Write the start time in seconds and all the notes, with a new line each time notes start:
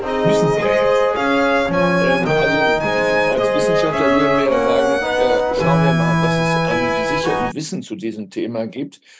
0.00 C4 D#4 G#4
0.07 D#5
0.59 G#3 G#4 C5
1.14 C#4 C#5 F5
1.66 F3 C#4
1.72 G#5
2.24 D#3 D#4 A#4 G5
2.80 G#3 C5 G#5
3.37 G#4 D#5
3.92 C#4 C#5 E5
4.48 A#3 C#4 F#5
5.01 B3 D#4 B4
5.59 E3 E4 G#5
6.68 E4
7.23 D#4 F#4